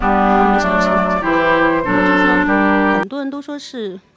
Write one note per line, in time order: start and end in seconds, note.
0.00 0.62 G3
0.00 0.61 B3
0.00 1.20 D4
0.00 0.63 G4
0.61 1.24 F#3
0.61 1.21 A3
0.61 1.23 D5
1.20 1.85 E3
1.20 1.82 E4
1.20 1.82 G4
1.20 2.45 C5
1.84 2.46 F#3
1.84 3.03 D4
1.84 2.46 A4
2.46 3.03 G3
2.46 3.03 G4
2.46 3.03 A#4